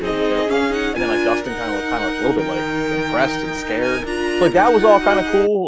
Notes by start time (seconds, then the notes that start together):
0.00 C4 D#4 G#4 D#5
0.48 C#4 F5
0.69 D#4 F#5
0.94 D4 F4 A#4 G#5
1.44 D#4 F#5
2.37 D#3 G5
3.56 D#4
3.81 G#5
4.04 D4 F4 A#5
4.52 D#4 F#5
4.77 F4
4.99 F#4 D#5
5.25 G#4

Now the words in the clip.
wooden chair from, and then like Dustin kind of looked kind of like a little bit like impressed and scared. So like that was all kind of cool.